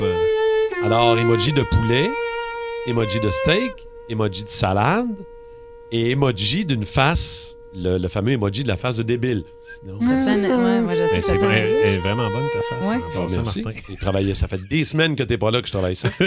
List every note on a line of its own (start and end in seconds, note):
0.00 0.71 A4
0.71 1.46 F4
1.48 2.98 A#4
3.00 3.73 C5
3.73 10.85 A#4
10.88 11.22 A4
11.22 11.60 G4
11.61 11.97 A4
11.97 13.47 A#4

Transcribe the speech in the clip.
euh, Alors, emoji de poulet, emoji de steak, emoji de salade et emoji d'une face, le, le fameux emoji de la face de débile. Sinon, ouais, moi, je sais, elle est vraiment bonne ta face. Ouais. Bon, passant, merci. Martin. J'ai travaillé. Ça fait des semaines que t'es pas là que je travaille ça.